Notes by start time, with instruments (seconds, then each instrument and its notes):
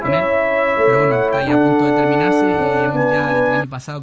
0.00 tuba C#4, trombone E4, horn C#5, trumpet E5
0.77 tuba A3
1.11 trumpet F#5
1.31 trumpet G5
1.44 tuba D4, horn A4, trumpet F#5
1.51 trombone D4
2.59 tuba C#4
2.92 tuba B3, horn B4, trumpet G#5